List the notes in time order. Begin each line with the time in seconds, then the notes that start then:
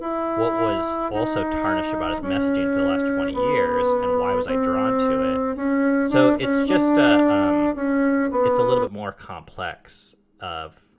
0.00 E4
1.13 D#4
2.21 C#4
3.33 B3
4.45 C4
5.56 C#4
6.10 D4
6.41 C#4
6.67 D4
7.75 C#4
8.31 B3